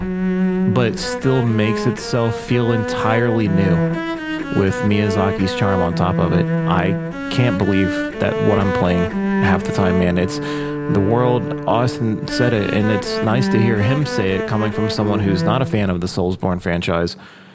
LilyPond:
\new Staff \with { instrumentName = "cello" } { \time 4/4 \tempo 4 = 122 fis2 b8 ais8 gis4 | ais4 b2 e4 | e'8 dis'8 cis'8 b8 a4 b4 | e2~ e8 cis'4 d'8~ |
d'8 a4 b8 a8 g4 a8~ | a8 d2.~ d8~ | d4 d'8 cis'8 b8 a8 g4 | c'8 b8 a8 gis8 a8 a,8 e4 | }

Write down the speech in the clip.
but still makes itself feel entirely new with Miyazaki's charm on top of it. I can't believe that what I'm playing half the time, man. It's The world, Austin said it, and it's nice to hear him say it coming from someone who's not a fan of the Soulsborne franchise.